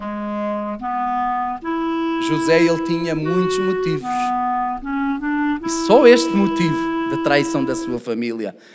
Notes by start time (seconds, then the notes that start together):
0.00 G#3
0.79 B3
1.62 E4
3.22 F#4
4.00 B3
4.81 C#4
5.19 D4
5.60 E4